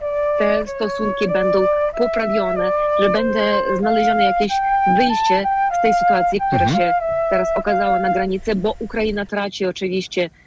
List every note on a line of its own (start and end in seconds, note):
0.00 0.64 D5
0.65 1.27 C#5
1.27 1.91 D5
1.92 2.55 E5
2.55 3.16 D5
3.16 3.80 C5
3.81 4.45 F5
4.49 5.08 G5
5.08 5.40 A5
5.42 5.70 G5
5.70 6.34 F5
6.39 6.71 G5
6.72 7.00 F5
7.00 7.64 E5
7.65 8.28 F5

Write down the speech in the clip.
te stosunki będą poprawione, że będzie znalezione jakieś wyjście z tej sytuacji, która Mhm. się teraz okazała na granicy, bo Ukraina traci oczywiście,